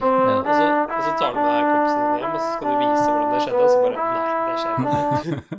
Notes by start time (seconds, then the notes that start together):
0.00 C4
0.44 D4
0.89 E4
1.34 D4
2.20 E4
2.62 D4
3.49 B3
3.95 E4
4.83 D4